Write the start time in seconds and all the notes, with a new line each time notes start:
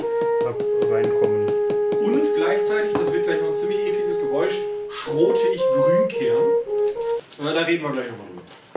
0.00 A#4
0.52 G#4
5.06 A#4
5.57 C5
6.12 A#4
6.67 G#4
6.95 A#4